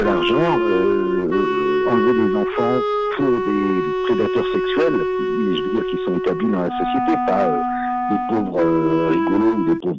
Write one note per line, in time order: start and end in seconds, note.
0.02 1.28 F4
1.28 2.51 F#4
2.51 3.15 G#4
3.16 6.63 F#4
6.65 8.53 B3
8.53 9.80 E4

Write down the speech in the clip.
l'argent, enlever des enfants pour des prédateurs sexuels, mais je veux dire qu'ils sont établis dans la société, pas euh, des pauvres euh, rigolos ou des pauvres